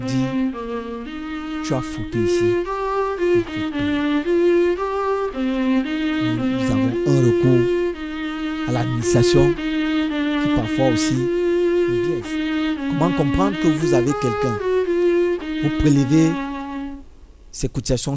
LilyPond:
\new Staff \with { instrumentName = "viola" } { \time 4/4 \tempo 4 = 113 c'4 ais4 dis'2 | f'4 g'4 f'8 dis'8 d'4 | f'4 g'4 c'4 dis'4 | c'4 f'2 dis'4~ |
dis'4 f'4 dis'4 d'4 | dis'4 f'2 dis'4 | cis'4. dis'8 f'8 gis'4 fis'8 | f'4 dis'4 cis'2 | }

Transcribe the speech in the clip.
dire tu as fauté ici, il faut payer. Nous avons un recours à l'administration qui parfois aussi nous biaise. Comment comprendre que vous avez quelqu'un, vous prélevez ses cotisations